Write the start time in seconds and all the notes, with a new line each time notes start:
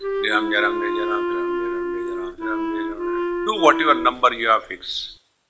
0.00 G4
0.28 E4
0.54 F4
2.37 E4
2.95 F4
3.52 E4